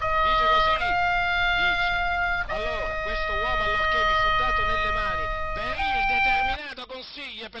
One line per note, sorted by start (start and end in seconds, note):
0.00 0.80 D#5
0.80 2.44 F5
2.48 5.77 D#5
5.77 6.56 G5